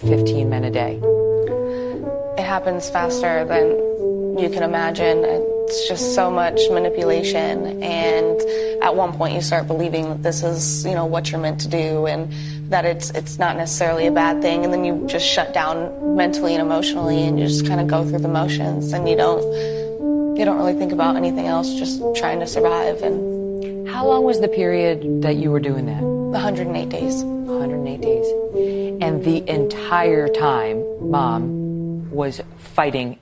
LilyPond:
\new Staff \with { instrumentName = "tuba" } { \time 4/4 \tempo 4 = 60 a,4 a8 b8 cis'4 b8 a8 | g4 a4 b8 a8 g4 | a4 d2.~ | d2 d'4 cis'4 |
d'4 d2 a4 | d'4 c'4 ais8 a8 g4 | a4 d4 b4 c'8 b8 | a8 g8 fis8 gis8 a4 e4 | }